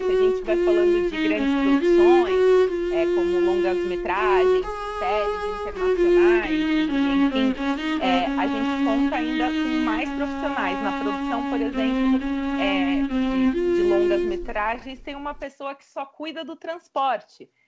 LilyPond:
\new Staff \with { instrumentName = "viola" } { \time 4/4 \tempo 4 = 133 fis'4 f'4. dis'8 cis'4 | f'4 fis'4 f'2~ | f'4~ f'16 fis'4 gis'4.~ gis'16~ | gis'8. fis'8 f'4 dis'4 cis'8.~ |
cis'16 c'8 cis'8 dis'8 c'8 cis'4.~ cis'16~ | cis'16 dis'2 cis'4.~ cis'16~ | cis'2 c'4 cis'4~ | cis'4 c'4 f'2 | }